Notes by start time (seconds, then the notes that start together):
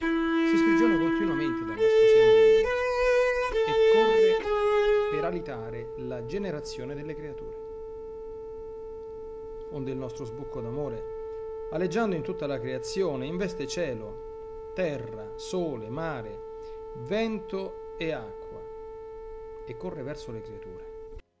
0.01 E4
1.76 A4
2.64 B4
3.52 A4
4.43 G#4
5.29 A4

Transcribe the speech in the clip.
si sprigiona continuamente dal nostro seno divino e corre per alitare la generazione delle creature. Onde il nostro sbocco d'amore, aleggiando in tutta la creazione, investe cielo, terra, sole, mare, vento e acqua e corre verso le creature.